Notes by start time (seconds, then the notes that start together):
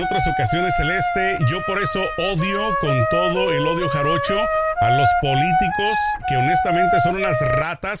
0.00 F#5
0.47 F5
1.40 D#5
2.37 C#5
2.85 D#5
3.34 B4
3.79 C#5
4.26 D#5
4.75 F5
5.23 F#5
5.70 G#5
6.21 F#5
6.65 F5
7.17 D#5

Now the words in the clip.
otras ocasiones, Celeste, yo por eso odio con todo el odio jarocho a los políticos que honestamente son unas ratas,